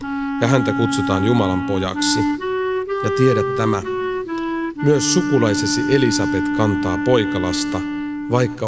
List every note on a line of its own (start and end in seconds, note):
0.01 1.91 C#4
1.92 2.38 D4
2.38 2.85 F#4
2.86 3.81 G4
3.81 4.24 F#4
4.24 4.72 E4
4.75 8.56 D4